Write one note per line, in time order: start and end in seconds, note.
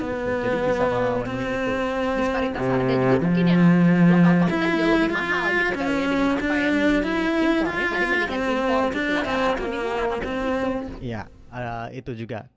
0.00 1.25 B3
1.25 2.53 C4
2.57 3.20 C3
3.20 4.47 F3
4.49 5.09 E4
5.09 5.73 F4
5.74 6.38 C#4
6.40 7.02 D4
7.02 7.65 E4
7.65 8.28 F4
8.28 8.92 C4
8.93 9.25 D4
9.25 9.57 C4
9.58 10.22 A#3
10.23 10.87 C4